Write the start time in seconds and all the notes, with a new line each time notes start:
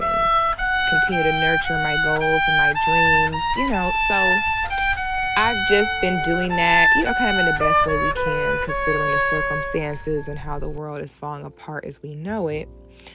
0.00 E5
0.57 F#5
1.11 G5
1.64 F#5
2.20 G5
2.74 A5
3.32 A#5
3.56 B5
3.72 A5
4.70 G5
4.96 F#5
6.49 A5
7.04 F#5
7.59 D5
7.86 C#5
8.15 B4
8.67 C#5